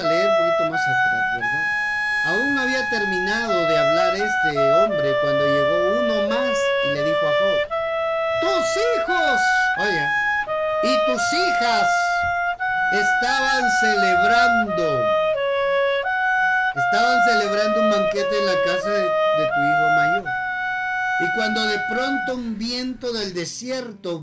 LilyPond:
\new Staff \with { instrumentName = "clarinet" } { \time 4/4 \tempo 4 = 86 e''4 fis''4 gis''2~ | gis''4 e''4 fis''8 e''8 d''4~ | d''4 cis''4 d''4 e''4~ | e''4 fis''4 gis''4 dis''4 |
f''2 fis''4 gis''8 fis''8 | f''4 dis''4 cis''4 fis''4 | f''4 dis''4 cis''4 dis''4 | f''4 fis''2. | }